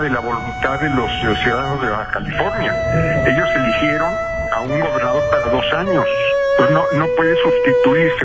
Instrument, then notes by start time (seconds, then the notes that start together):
violin
0.00 F#5
2.32 E5
4.68 D5
5.85 C#5
7.01 B4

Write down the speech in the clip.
de la voluntad de los ciudadanos de Baja California. Ellos eligieron a un gobernador para dos años. Pues no, no puede sustituirse